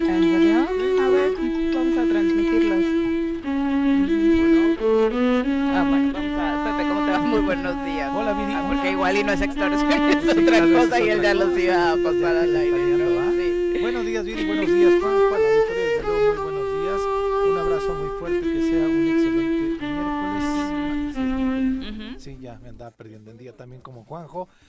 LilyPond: \new Staff \with { instrumentName = "viola" } { \time 4/4 \tempo 4 = 88 e'4 fis'4 e'2~ | e'4 cis'4 e'4 a8 b8 | cis'4 d'2 cis'4~ | cis'2 d'4 e'4 |
f'1~ | f'4 dis'8 f'8 g'8 a'8 ais'8 gis'8 | g'2~ g'8. f'16 e'4~ | e'4 d'2 c'4 | }